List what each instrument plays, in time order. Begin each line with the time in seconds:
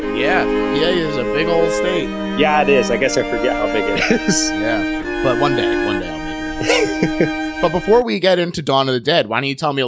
0.00 cello G#3, viola C4, violin D#4 G#4
1.02 viola D#4, violin G#4 C5
1.99 cello G3, violin A#4 D#5
3.02 cello A#3, viola D4, violin F5
4.01 cello D#4, viola D#4, violin G5
5.03 cello D4, viola F4, violin G#5
6.01 cello D#4, viola D#4, violin G5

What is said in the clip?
yeah, PA is a big old state. Yeah, it is. I guess I forget how big it is. Yeah, but one day, one day I'll make it out. But before we get into Dawn of the Dead, why don't you tell me a